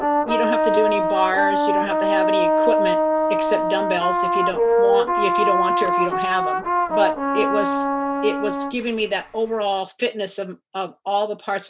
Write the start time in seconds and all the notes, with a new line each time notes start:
0.00 D4
0.28 D#4
1.35 D4
1.88 D#4
4.00 F4
4.54 A#3
5.07 F4
6.10 F#4
6.64 F4
6.90 D#4
7.16 C#4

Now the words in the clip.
you don't have to do any bars you don't have to have any equipment except dumbbells if you don't want if you don't want to if you don't have them but it was it was giving me that overall fitness of, of all the parts